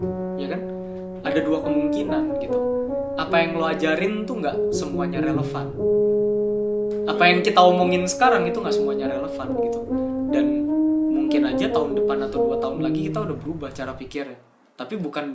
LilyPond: \new Staff \with { instrumentName = "tuba" } { \time 4/4 \tempo 4 = 146 fis2. cis'4 | d'4 dis'8 cis'8 b4 cis'4 | fis2. gis8 fis8 | f8 dis8 cis4 gis2~ |
gis2. cis'4 | ais4 gis4 cis'4 c'16 ais8. | c'4 d'4 dis'4. d'8 | c'8 ais8 gis4 ais4 dis4 | }